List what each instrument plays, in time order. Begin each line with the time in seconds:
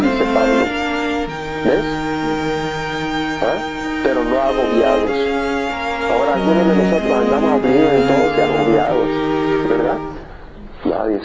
0.00 cello A3, viola C4, violin C5 F5
0.64 cello A#3, viola D4, violin A#4
1.27 cello D#3, viola D#4, violin G5
3.79 cello D#4
4.44 cello C4, violin G#4 D#5
5.07 cello C#4, viola C#4, violin F5
5.70 cello A#3, violin A#4
6.33 cello F#3, violin D#5
6.95 cello G#3, viola C4, violin G#4
7.60 cello C#3, viola C#4, violin F5
7.92 viola C4
8.23 cello D3, viola A#3
8.83 cello D#3, viola D#4, violin G4 A#4